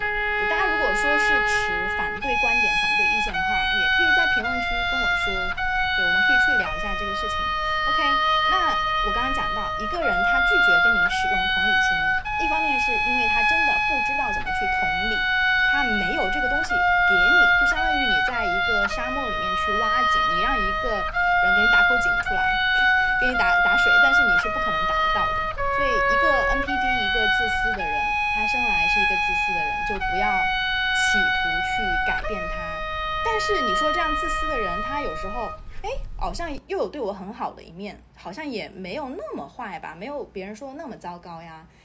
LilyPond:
\new Staff \with { instrumentName = "oboe" } { \time 4/4 \tempo 4 = 54 gis'2 gis''4 fis''4 | f''4 fis''4 dis''2~ | dis''4 f''4 fis''4 gis''4~ | gis''4 fis''2 f''4 |
fis''8 f''8 dis''2 f''4 | fis''4 f''4 dis''4 cis''4 | fis''4 gis''2 fis''4~ | fis''4 dis''2. | }